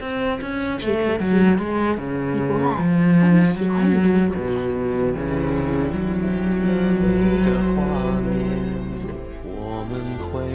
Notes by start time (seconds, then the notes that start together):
0.00 C4
0.41 C#4
0.81 A3
1.19 F#3
1.58 G#3
1.97 C#3
2.77 F3
3.55 F#3
4.35 B2
5.16 C#3
5.92 F#3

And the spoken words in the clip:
只可惜，你不爱当年喜欢你的那个我。